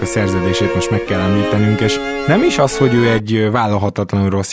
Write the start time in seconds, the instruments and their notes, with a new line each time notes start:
0.00 cello A#3, viola F4, violin A#4 C#5
1.05 cello C4, viola D#4, violin G#4 D#5
1.57 viola C#4, cello C#4, violin F5
2.69 cello A3, violin A4 F#5
2.93 cello G#3, violin B4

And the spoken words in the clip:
a szerződését most meg kell említenünk, és nem is az, hogy ő egy vállalhatatlanul rossz